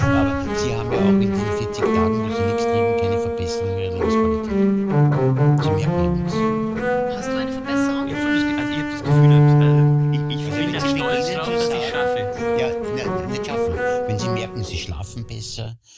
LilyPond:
\new Staff \with { instrumentName = "double bass" } { \time 4/4 \tempo 4 = 131 cis'4 gis4 g4 gis4 | a4 ais2.~ | ais8. a4 g4 d8 c8 d16~ | d16 dis8 f4 a4 b4 c'16~ |
c'8. cis'4 d'2 d16~ | d2. d'8 cis'8 | b4 ais4 b4 ais4 | gis8 fis8 gis8 ais8 b4 fis4 | }